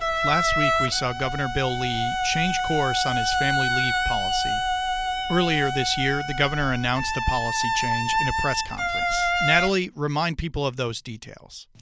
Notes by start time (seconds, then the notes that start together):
0.00 E5
0.91 F#5
6.95 A5
8.77 F5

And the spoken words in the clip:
Last week, we saw Governor Bill Lee change course on his family leave policy. Earlier this year, the governor announced the policy change in a press conference. Natalie, remind people of those details.